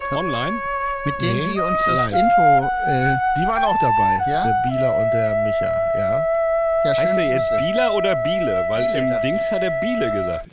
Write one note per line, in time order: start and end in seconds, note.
0.00 1.55 C#5
1.55 2.07 D#5
2.11 2.60 F5
2.60 3.51 F#5
3.55 3.65 G5
3.65 4.17 A5
4.17 4.69 F#5
4.69 10.43 E5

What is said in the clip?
Online? Mit denen, nee, die uns das live. Intro, äh, Die waren auch dabei. Ja? Der Bieler und der Micha, ja. ja, Heißt er jetzt Grüße. Biele oder Biele? Weil Biele, im Dings hat er Biele gesagt.